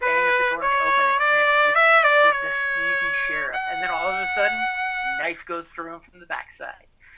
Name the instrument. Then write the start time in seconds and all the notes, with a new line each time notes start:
trumpet
0.01 B4
0.61 C#5
1.19 D5
1.75 E5
2.03 D5
2.31 C#5
3.53 F#5